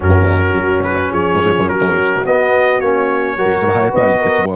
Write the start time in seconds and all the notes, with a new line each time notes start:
0.00 F#2 C#4 F#4 A#4
0.56 F#3
0.83 B4
1.11 F3 G#4 C#5
1.68 F#3 F#4 A#4
2.25 B3 D#5
2.80 A#3 C#4 C#5
3.36 F#3 F#4 A#4
3.90 B3 B4 D#5
4.19 A#4